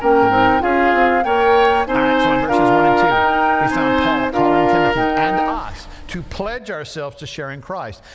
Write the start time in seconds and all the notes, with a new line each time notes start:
0.00 A#3 C#4 A#4 G5
0.30 C4 D#4
0.59 C#4 F4 G#4 F5
0.93 C4
1.23 A#3 A#4 C#5 G5
1.86 C4 D#4 C5 G#5
2.47 D4 F4 A#4 F5
3.08 D#4 G5
3.68 C4 C5 G#5
4.31 D4 F4 A#4 F5
4.94 D#4 G5